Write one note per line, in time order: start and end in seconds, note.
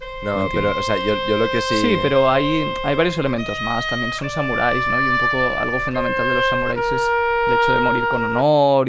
0.00 3.37 C5
3.37 4.21 D#5
4.22 5.91 D5
5.93 6.75 C5
6.75 8.42 A#4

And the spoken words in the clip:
No, No pero, o sea, yo, yo lo que sí. Sí, pero hay, hay varios elementos más. También son samuráis, ¿no? Y un poco algo fundamental de los samuráis es el hecho de morir con honor